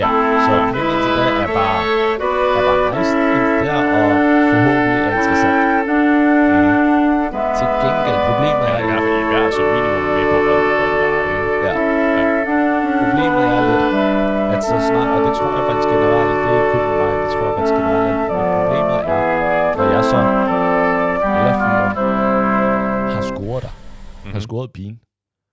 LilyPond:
<<
  \new Staff \with { instrumentName = "flute" } { \time 4/4 \tempo 4 = 82 a'4 e''2 d''4 | e''4 fis''2 g''4 | fis''2 e''4 d''4 | cis''4 d''2. |
e''4 fis''2 e''4~ | e''8 d''2.~ d''8 | e''4 d''4 e''8 d''8 c''4 | d''2 c''2 | }
  \new Staff \with { instrumentName = "oboe" } { \time 4/4 e'4 b'4 cis''4 b'4 | a'1~ | a'2 b'2 | a'1~ |
a'2 b'2 | a'1~ | a'2 gis'4 e'4 | a'4 g'8 f'8 e'2 | }
  \new Staff \with { instrumentName = "clarinet" } { \time 4/4 c'4 e'4 a'4 fis'4 | e'4 d'2 e'4 | d'2 b2 | e'4 fis'2. |
e'4 d'2. | cis'4 fis'2. | cis'4 b8 a8 b4 c'4~ | c'4 b4 g2 | }
  \new Staff \with { instrumentName = "bassoon" } { \time 4/4 a4 gis4 a4 b4 | cis'4 d'2 cis'4 | d'2 gis2 | a4 d2. |
cis'4 d'8 cis'8 b8 a8 g4 | a4 d2. | a4 f4 e4 a8 g8 | f4 g4 c2 | }
>>